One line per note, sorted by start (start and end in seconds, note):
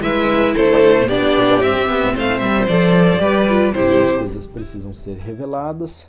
0.00 0.54 G#3
0.00 1.06 E4
0.00 0.54 B4
0.00 0.54 E5
0.54 1.08 A3
0.54 1.07 A4
0.54 1.08 C5
1.07 1.62 B3
1.07 1.62 D4
1.07 2.13 G4
1.07 1.62 D5
1.62 2.68 C4
1.62 1.88 C4
1.62 2.15 E5
1.88 2.14 B3
2.15 2.40 A3
2.15 3.21 C5
2.15 2.38 F5
2.38 2.67 G3
2.38 2.65 E5
2.67 3.19 F3
2.67 3.18 A4
2.67 3.73 D5
3.18 3.72 G3
3.18 3.44 G4
3.18 3.74 B4
3.49 3.73 F4
3.73 4.27 C3
3.73 4.26 E4
3.73 4.28 G4
3.73 4.26 C5